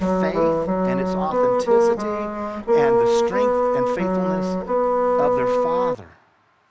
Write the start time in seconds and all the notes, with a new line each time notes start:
0.00 F#3
0.32 E3
0.65 F#3
1.29 B3
1.65 A#3
1.95 G#3
2.67 A#3
3.30 B3
3.98 F#3
4.66 B3